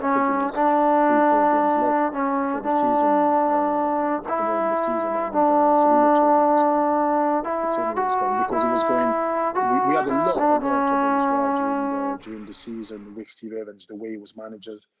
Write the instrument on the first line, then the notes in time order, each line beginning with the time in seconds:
trombone
0.00 C#4
0.54 D4
2.12 C#4
2.63 D4
4.28 E4
5.32 D4
7.44 E4
7.96 F#4
8.51 E4
9.54 F#4
10.08 E4
10.38 D4
10.60 C#4